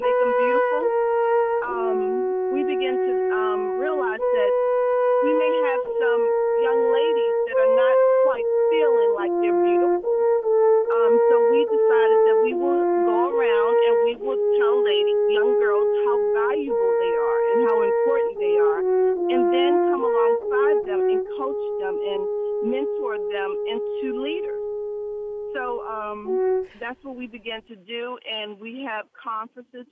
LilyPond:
\new Staff \with { instrumentName = "horn" } { \time 4/4 \tempo 4 = 72 b'4 ais'4 fis'2~ | fis'4 b'2 ais'4~ | ais'4 c''4 ais'4 f'4 | ais'8 a'8 ais'4 a'4 f'4 |
ais'4 gis'2. | ais'2 gis'8 fis'8 f'4 | ais'8 gis'8 fis'8 gis'2~ gis'8~ | gis'2.~ gis'8 fis'8 | }